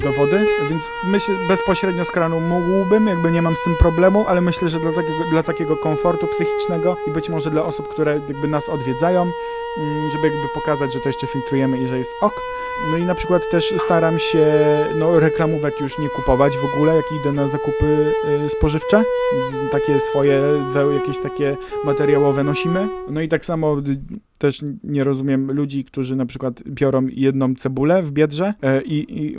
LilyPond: \new Staff \with { instrumentName = "violin" } { \time 4/4 \tempo 4 = 83 gis'4 ais'2 b'4~ | b'2~ b'8 ais'4 gis'8~ | gis'2.~ gis'8 ais'8~ | ais'1~ |
ais'4 b'4 a'2~ | a'2 b'2 | a'2 b'4 a'4 | fis'2 gis'4 fis'4 | }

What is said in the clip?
do wody, więc myślę, bezpośrednio z kranu mógłbym, jakby nie mam z tym problemu, ale myślę, że dla takiego, dla takiego komfortu psychicznego i być może dla osób, które jakby nas odwiedzają, mm, żeby jakby pokazać, że to jeszcze filtrujemy i że jest ok. No i na przykład też staram się no, reklamówek już nie kupować w ogóle, jak idę na zakupy y, spożywcze. Takie swoje, jakieś takie materiałowe nosimy. No i tak samo y, też nie rozumiem ludzi, którzy na przykład biorą jedną cebulę w biedrze e, i, i